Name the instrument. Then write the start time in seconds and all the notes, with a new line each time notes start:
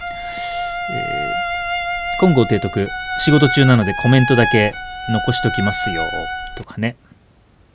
violin
0.00 F5
2.84 F#5
3.81 G#5
4.72 F#5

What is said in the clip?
えー、金剛提督仕事中なのでコメントだけ残しときますよとかね。